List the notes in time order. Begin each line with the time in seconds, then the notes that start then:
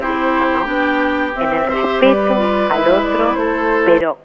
0.00 C4 E4 G4 C5
0.64 B3 D4 G5
1.35 C4 E5
1.69 G4 C5
2.02 G3 B4 D5
2.36 F4
2.69 G#3 E4 E5
3.03 D5
3.34 A3 A4 C5